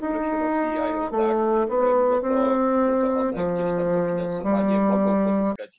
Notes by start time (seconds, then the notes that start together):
0.00 D#4
1.11 A3
1.68 B3
2.21 C4
3.35 F3
4.43 G3